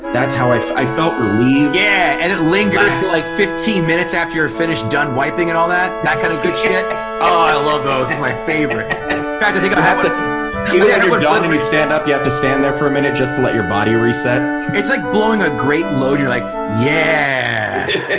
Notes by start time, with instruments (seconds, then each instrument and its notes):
0.00 bassoon C#4, clarinet E4 C#5, oboe G#4
0.39 bassoon B3
0.76 bassoon A3, oboe C#5, clarinet F#5
1.51 bassoon B3, clarinet D#4, oboe B4
2.24 bassoon E3, clarinet E4 G#5
4.52 bassoon A3, oboe C#5, clarinet E5
6.01 clarinet A4
8.99 bassoon D4, oboe D5, clarinet F#5
9.41 bassoon C#4
9.76 bassoon B3, clarinet D4
10.15 bassoon A3
10.51 bassoon G3, clarinet B4 E5
10.89 bassoon E3
11.27 bassoon A3, clarinet A4, oboe C#5
11.99 bassoon D3, oboe D5, clarinet F#5
12.75 clarinet D4, oboe A4
14.27 bassoon D4
14.62 bassoon C#4
15.01 bassoon B3, oboe B4
15.36 bassoon A3
15.79 bassoon G3, clarinet E5
16.51 bassoon A3, clarinet C#4, oboe A4
16.90 oboe G4